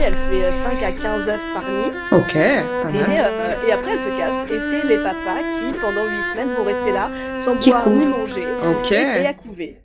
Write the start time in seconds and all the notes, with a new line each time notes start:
0.00 C4
0.98 D4
1.30 E4
1.60 C4
1.93 F4
2.54 B3
2.90 G3
3.18 A3
3.53 B3
3.83 C4
4.48 D4
5.09 E4
5.76 F4
6.37 B3
7.01 C4
8.29 B3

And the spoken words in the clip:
Elle fait euh, 5 à 15 œufs par nid. Ok, pas Et, mal. et après, elle se casse. Et c'est les papas qui, pendant 8 semaines, vont rester là, sans Qui boire ni manger. Ok. Et, et à couver.